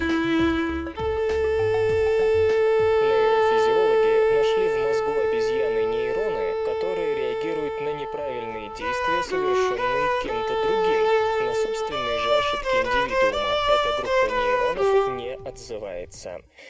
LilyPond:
\new Staff \with { instrumentName = "violin" } { \time 4/4 \tempo 4 = 126 e'2 a'2~ | a'1~ | a'1~ | a'1~ |
a'2~ a'8 b'4 fis'8~ | fis'8 b'4 a'2~ a'8~ | a'4 d''4. c''8 b'8 c''8 | d''4. c''8 b'4 g'4 | }